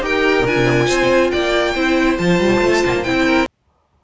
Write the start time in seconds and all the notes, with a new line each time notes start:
0.00 D#4 G4 A#4 G5
0.44 D4 F4 G#5
0.87 C4 C5
1.30 A#3 D5 G5
1.73 C4 E4 C5
2.17 F3 F4 A5
2.39 G3
2.61 A3
2.85 A#3
3.03 C4 E4 G5
3.25 A#4